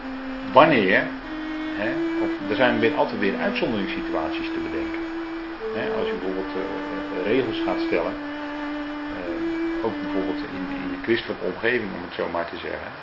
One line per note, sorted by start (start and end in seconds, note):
0.00 1.21 C4
1.24 1.82 D#4
1.82 2.39 E4
2.39 3.00 D4
3.02 3.63 B3
3.64 5.59 E4
5.59 6.20 A3
6.21 7.42 D4
7.42 8.02 E4
8.02 9.24 D4
9.25 9.86 E4
9.87 10.47 D4
10.48 11.09 C#4